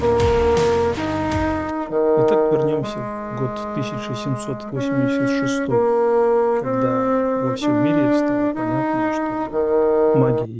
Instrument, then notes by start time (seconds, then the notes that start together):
bassoon
0.00 A#3
0.96 D#4
1.90 D#3
2.82 G#3
4.74 C#4
5.69 A#3
6.63 C4
7.60 D4
8.54 D#4
9.51 D#3